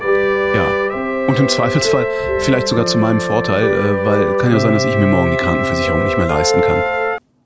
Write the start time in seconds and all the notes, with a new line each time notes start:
0.00 G3 G4 B4 D5
0.89 C4 C5 E5
1.34 B3
1.82 A3 A4
2.26 G3
2.73 F3 D5
3.58 G3 G4 B4
4.47 C3 C5 E5
5.39 C4
5.82 B3
6.27 A3 A4 F5